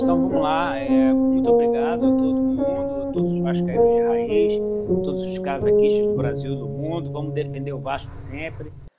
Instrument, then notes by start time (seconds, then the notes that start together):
tuba
0.00 C4
0.30 C#4
0.87 C4
1.44 A#3
2.00 C4
2.58 C#4
3.14 F3
3.74 A#3
4.28 G#3
4.88 F#3
5.60 G#3
6.16 C#3